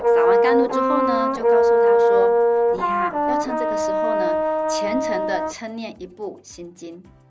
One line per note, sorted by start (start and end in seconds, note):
0.00 0.69 A#3
0.70 1.39 C4
1.39 2.77 A#3
2.80 3.12 F4
3.12 3.46 D4
3.47 5.53 D#4